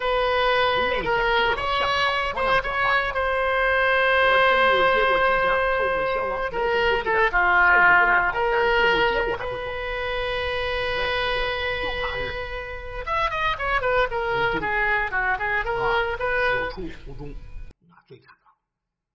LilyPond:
\new Staff \with { instrumentName = "oboe" } { \time 4/4 \tempo 4 = 115 b'2 ais'4 cis''4~ | cis''8 c''8 cis''4 c''2~ | c''1~ | c''8 ais'4 a'8 f'2 |
ais'2 b'2~ | b'1~ | b'4 e''8 dis''8 cis''8 b'8 ais'4 | gis'4 fis'8 gis'8 ais'4 b'4 | }